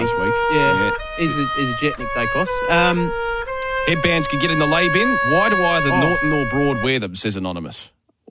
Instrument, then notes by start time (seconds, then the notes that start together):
oboe
0.00 A#4
0.98 D#5
1.99 C#5
2.45 B4
2.96 A#4
3.46 C5
3.93 C#5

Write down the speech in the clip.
last week. Yeah, Yeah. He's, a, a jet, Nick Daicos. Um, Headbands can get in the lay bin. Why do either Oh. Norton or Broad wear them, says Anonymous.